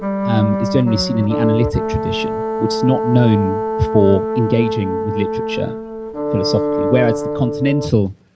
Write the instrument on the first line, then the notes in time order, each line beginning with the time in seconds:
bassoon
0.00 G3
0.84 F#3
1.27 D3
1.72 A3
6.13 D3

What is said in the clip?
um, is generally seen in the analytic tradition, which is not known for engaging with literature philosophically, whereas the continental